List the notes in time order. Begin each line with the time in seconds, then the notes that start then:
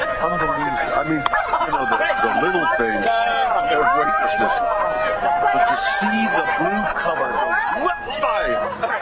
0.01 D#5
0.58 F5
1.75 G5
3.46 F5
4.02 G5
4.60 D#5
5.19 F5
5.76 G5
6.93 G#5
8.10 D#5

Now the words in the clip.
Unbelievable. I mean, you know, the, the little things of weightlessness. But to see the blue color go whip by,